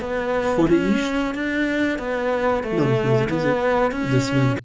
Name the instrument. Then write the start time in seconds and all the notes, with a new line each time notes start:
cello
0.00 B3
0.69 C#4
1.34 D4
1.98 B3
2.63 A3
3.29 B3
3.91 C#4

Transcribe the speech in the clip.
fora isto, não há muito mais a dizer da semana.